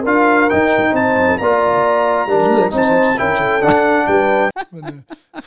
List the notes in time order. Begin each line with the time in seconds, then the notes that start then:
0.00 D4 F4 A#4 F5
0.49 D#4 G5
0.92 C4 C5 A5
1.38 A#3 F4 D5 A#5
2.26 G3 D4 A#4
2.70 C4 D#4 C5 A5
3.17 C#4 E4 A#4 G5
3.37 A4
3.61 D4 F#5
4.06 G3 B4 G5